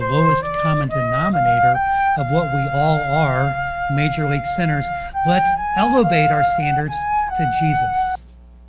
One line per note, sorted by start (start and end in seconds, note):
0.00 0.42 C5
0.42 0.85 D5
0.88 1.32 D#5
1.32 1.74 F5
1.74 2.17 G5
2.17 5.11 F5
5.13 5.56 G5
5.56 5.99 G#5
6.02 6.59 F5
6.59 6.81 F#5
6.88 7.29 G#5
7.29 8.15 F#5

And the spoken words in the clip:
lowest common denominator of what we all are, major league sinners, let's elevate our standards to Jesus.